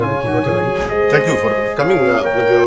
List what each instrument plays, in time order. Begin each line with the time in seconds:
0.00 tuba C#3, trombone F4, horn C#5, trumpet G#5
0.23 tuba D#3, trombone F#4
0.44 tuba F3, trombone G#4
0.65 tuba F#3
0.88 tuba G#3, horn C5, trumpet D#5
1.76 tuba C#4, horn C#5, trumpet F5
1.97 tuba C4
2.21 tuba A#3, trombone A#4, trumpet G5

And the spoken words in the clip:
Thank you for coming. আপনাকে